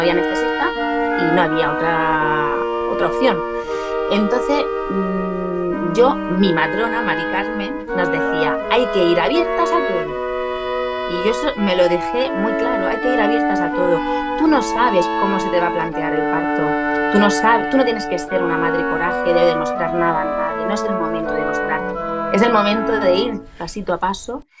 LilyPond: <<
  \new Staff \with { instrumentName = "flute" } { \time 4/4 \tempo 4 = 82 fis''4 f''4 dis''4 d''4~ | d''4 dis''2.~ | dis''8. b'2 cis''8 dis''8 e''16~ | e''4.~ e''16 dis''2 gis''16~ |
gis''8. e''4 fis''4 gis''4 a''16~ | a''4.~ a''16 fis''2~ fis''16~ | fis''4 cis''4 d''4 e''8 d''8 | cis''4 b'2 a'4 | }
  \new Staff \with { instrumentName = "oboe" } { \time 4/4 ais'4. gis'8 fis'8 gis'8 ais'4~ | ais'1~ | ais'8. gis'2 fis'4 b'16~ | b'8. cis''4 b'2~ b'16~ |
b'8. a'2 b'4 cis''16~ | cis''4.~ cis''16 a'2~ a'16~ | a'4 fis'2 e'4~ | e'4 fis'4 e'2 | }
  \new Staff \with { instrumentName = "clarinet" } { \time 4/4 dis'4 d'4 dis'4 f'4~ | f'4 g'2~ g'8. dis'16~ | dis'2~ dis'8. cis'4 gis'16~ | gis'8. fis'2. e'16~ |
e'4.~ e'16 d'2 e'16~ | e'4.~ e'16 d'2~ d'16~ | d'4 cis'4 b2 | a4. gis16 fis16 gis4 cis'4 | }
  \new Staff \with { instrumentName = "bassoon" } { \time 4/4 dis4 ais4 b4 ais4~ | ais4 dis2~ dis8. g16~ | g8. gis2 ais4 gis16~ | gis8. ais4 b2 e'16~ |
e'8. cis'4 d'4 b4 a16~ | a4.~ a16 d2~ d16~ | d4 ais4 b4 gis4 | a4 d4 e4 a,4 | }
>>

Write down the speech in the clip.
había anestesista y no había otra, otra opción. Entonces, mm, yo, mi matrona, Mari Carmen, nos decía, hay que ir abiertas a todo. Y yo me lo dejé muy claro, hay que ir abiertas a todo. Tú no sabes cómo se te va a plantear el parto. Tú no sabes, tú no tienes que ser una madre coraje de demostrar nada a nadie. No es el momento de demostrar. Es el momento de ir pasito a paso